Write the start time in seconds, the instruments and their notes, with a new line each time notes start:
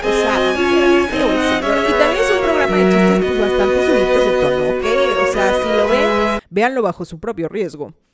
0.00 cello C4, viola G#4, violin D#5 G#5
0.32 viola F#4
0.55 cello C#4, viola F4, violin C#5
1.08 cello C4, viola D#4, violin D#5
1.35 violin F#5
1.61 cello C#4, viola G#4, violin C#5 E5
1.89 cello B3
2.14 cello A#3, viola F#4, violin F#5
2.41 violin E5
2.68 cello F#3, violin A#4
3.20 cello B3, violin B4 D#5
4.80 cello A#3, violin C#5
5.33 cello B3, violin B4 D#5
5.62 cello A#3
5.85 cello G#3, viola G#4, violin E5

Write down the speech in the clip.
O sea, bien feo el señor. Y también es un programa de chistes, pues bastante subitos de tono, ¿ok? O sea, si lo ven, véanlo bajo su propio riesgo.